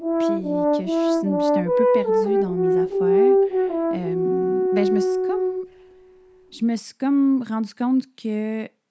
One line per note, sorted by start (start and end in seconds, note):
0.00 0.41 E4
0.43 0.83 D4
0.83 1.24 E4
1.24 1.65 D4
1.65 2.04 B4
2.04 2.25 A4
2.25 2.45 G4
2.48 2.89 F#4
2.90 3.50 G4
3.50 3.68 F#4
3.68 3.99 E4
4.03 5.67 F#4